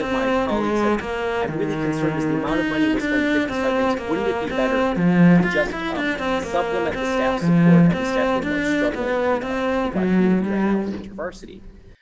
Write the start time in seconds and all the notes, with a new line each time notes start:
0.00 C4
0.49 G#3
0.99 A#3
1.48 D#3
2.48 D#4
3.00 D4
3.48 C4
3.97 A#3
4.50 C4
4.96 F3
5.43 F4
5.72 E4
5.96 D4
6.18 C4
6.42 A#3
6.94 C4
7.41 F3
7.93 C4
8.42 D4
8.94 B3
9.41 C4
9.94 F#3
10.42 G3